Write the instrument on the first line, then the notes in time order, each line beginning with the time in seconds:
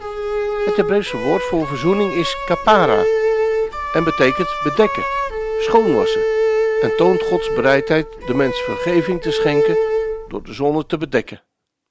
viola
0.00 G#4
1.06 B4
1.61 C#5
2.66 A4
3.72 D5
4.78 C#5
5.29 A4
8.21 B4
9.22 A4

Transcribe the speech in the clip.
Het Hebreeuwse woord voor verzoening is kapara en betekent bedekken, schoonwassen en toont Gods bereidheid de mens vergeving te schenken door de zonde te bedekken.